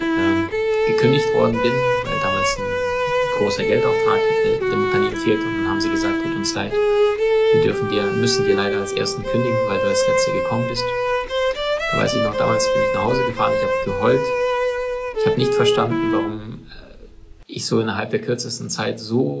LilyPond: \new Staff \with { instrumentName = "violin" } { \time 4/4 \tempo 4 = 117 e'4 a'2 b'4 | cis''4 b'2 a'4~ | a'4 fis'4 e'2~ | e'4 gis'4 a'4 g'4~ |
g'2 c''2~ | c''4 b'4 c''8 d''8 e''8 d''8 | c''4. b'8 c''4 b'4~ | b'4. a'8 gis'4 e'4 | }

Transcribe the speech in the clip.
äh, gekündigt worden bin, weil damals ein großer Geldauftrag äh, dem Unternehmen fehlt und dann haben sie gesagt, tut uns leid, wir dürfen dir, müssen dir leider als Ersten kündigen, weil du als Letzter gekommen bist. Da weiß ich noch, damals bin ich nach Hause gefahren, ich habe geheult. Ich habe nicht verstanden, warum äh, ich so innerhalb der kürzesten Zeit so